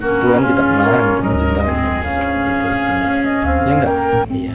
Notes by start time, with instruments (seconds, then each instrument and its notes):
0.00 bassoon A#3, clarinet C#4, oboe F#4, flute A#4
0.23 bassoon B3
0.41 bassoon C#4, oboe F4, flute G#4
0.81 bassoon A#3, flute C#5
1.21 bassoon F#3, oboe A#4, flute D#5
1.60 bassoon G#3, clarinet C4, oboe G#4
2.02 bassoon C#3, clarinet C#4, flute F5
3.03 bassoon C#4
3.24 flute D#5
3.44 bassoon C4, flute F5
3.85 bassoon A#3, oboe A#4, flute G5